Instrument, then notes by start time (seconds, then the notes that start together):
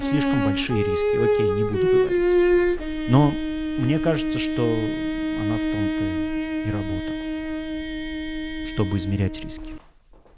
viola
0.00 C#4
0.68 G#4
1.73 F#4
2.07 F4
2.79 D#4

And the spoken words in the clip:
Слишком большие риски. Окей, не буду говорить. Но мне кажется, что она в том-то и работа, чтобы измерять риски.